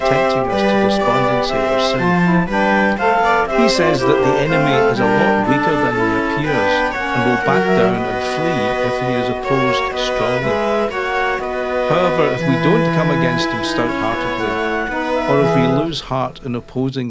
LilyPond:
<<
  \new Staff \with { instrumentName = "clarinet" } { \time 4/4 \tempo 4 = 121 e''4 d''2 e''4 | a''4 g''4 f''4 e''8 d''8 | c''4 f''4 g''4 a''4~ | a''4 g''4 fis''4. e''8 |
dis''2. cis''4 | dis''4 e''4 fis''4 dis''4~ | dis''4 gis''2.~ | gis''4 fis''4. e''4. | }
  \new Staff \with { instrumentName = "viola" } { \time 4/4 c''4 b'4 d''4 c''4~ | c''4 b'4 c''8 d''8 c''4 | g'4 c''8 a'8 ais'4 a'4~ | a'4 b'4 cis''4 ais'4 |
b'2. cis''4 | b'2 cis''4 b'4~ | b'1 | cis''2 b'2 | }
  \new Staff \with { instrumentName = "saxophone" } { \time 4/4 g'1 | f'8 e'8 d'4 a'4 g'8 f'8 | e'8 d'8 c'4 d'2 | e'4 d'4 cis'4 fis'4~ |
fis'1~ | fis'4 gis'4 fis'2~ | fis'4 e'2.~ | e'2 dis'4 gis'4 | }
  \new Staff \with { instrumentName = "cello" } { \time 4/4 c'4 g4 b4 c'4 | f4 g4 a8 b8 c'4 | ais4 a4 g4 d'4 | cis'4 b4 ais4 fis4 |
b2. ais4 | b8 ais8 gis4 ais4 b4~ | b4 e2 e'8 dis'8 | cis'8 b8 a4 b4 e4 | }
>>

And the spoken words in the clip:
tempting us to despondency or sin. He says that the enemy is a lot weaker than he appears and will back down and flee if he is opposed strongly. However, if we don't come against him stout heartedly, or if we lose heart in opposing